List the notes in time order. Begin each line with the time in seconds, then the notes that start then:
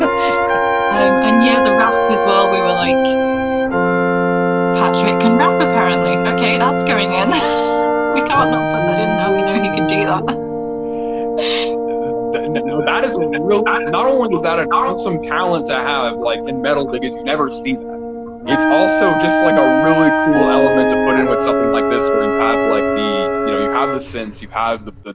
0.00 C#4 F4 A#4 F5
0.48 G5
0.94 C4 C5 G#5
1.85 A#3 C#5 G5
2.78 C4 E4 C5
3.69 F3 C4 A4 F5
7.38 A#3 D4 A#4
8.30 D#3 D#4 G5
8.77 F3
9.23 G3
9.68 D#3
10.14 A#3 D4 F5
18.45 D#4 G5
20.31 C4 G#4 G#5
21.24 C#4 E5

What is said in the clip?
um, and yeah, the rap as well. We were like, Patrick can rap apparently. Okay, that's going in. we can't not put that in now. We know he could do that. Th- No, that is a real. Not only is that an awesome talent to have, like in metal, because you never see that. It's also just like a really cool element to put in with something like this, where you have like the, you know, you have the synths, you have the, the,